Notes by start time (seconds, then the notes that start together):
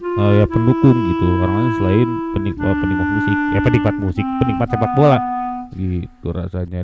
0.00 F4
0.47 E4
2.55 D4
4.13 C4
4.65 B3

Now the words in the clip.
eh, ya pendukung gitu. Orang lain selain penikmat penikmat musik eh penikmat musik penikmat sepak bola gitu rasanya.